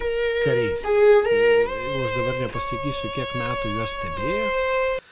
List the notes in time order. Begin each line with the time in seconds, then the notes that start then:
0.00 A#4
0.83 G#4
1.25 A#4
1.66 C5
2.53 C#5
4.17 C5